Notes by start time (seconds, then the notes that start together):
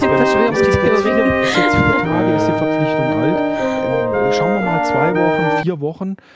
0.00 C4 D#4 G4 C5
0.51 G3 G4 B4 D5
1.02 C4 C5 D#5
1.52 D4 F4 A#4 F5
2.04 D#4 G5
2.55 D#3
3.05 D#4
3.33 D4
3.58 C4 C5
3.88 A#3
4.10 G#3 F5
4.60 A#3 D4 A#4
5.10 D#3 D#4 G5
5.40 D4